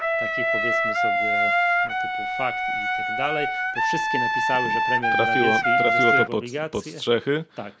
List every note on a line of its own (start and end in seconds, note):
0.00 0.94 E5
0.94 1.88 F5
1.89 3.75 F#5
3.75 5.00 A5
5.02 5.63 G5
5.63 6.25 F5